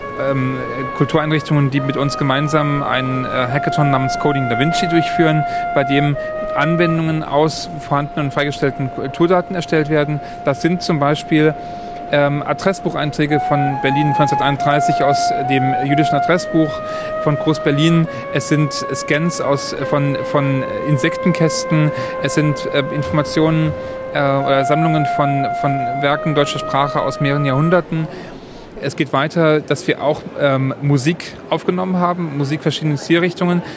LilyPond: \new Staff \with { instrumentName = "flute" } { \time 4/4 \tempo 4 = 69 cis''2 dis''2 | f''2. dis''4 | f''1~ | f''2.~ f''16 fis''8 gis''16~ |
gis''8. f''4 fis''8 f''8 dis''4~ dis''16~ | dis''8. cis''2 c''4~ c''16~ | c''1 | f''2 dis''2 | }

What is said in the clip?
ähm, Kultureinrichtungen, die mit uns gemeinsam einen äh, Hackathon namens Coding Da Vinci durchführen, bei dem Anwendungen aus vorhandenen und freigestellten Kulturdaten erstellt werden. Das sind zum Beispiel ähm, Adressbucheinträge von Berlin 1931 aus dem jüdischen Adressbuch von Groß-Berlin. Es sind Scans aus, von, von Insektenkästen. Es sind äh, Informationen äh, oder Sammlungen von, von Werken deutscher Sprache aus mehreren Jahrhunderten. Es geht weiter, dass wir auch ähm, Musik aufgenommen haben, Musik verschiedene Zielrichtungen.